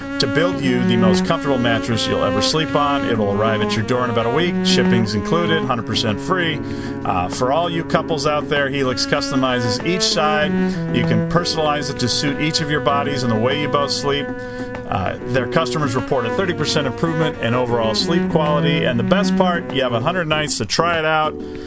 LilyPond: \new Staff \with { instrumentName = "cello" } { \time 4/4 \tempo 4 = 95 cis'4 fis4 cis'4 c'4 | cis'4 gis4 ais4 fis4 | gis4 cis2.~ | cis2 cis'4 b8 a8 |
gis8 fis8 e4 b2~ | b1 | b,4 cis'8 b8 ais4 b8 ais8 | gis8 fis8 e4 fis4 b,4 | }